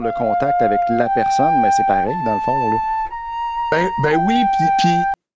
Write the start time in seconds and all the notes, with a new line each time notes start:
0.00 F5
1.03 G5
2.05 A5
3.09 A#5
4.11 G5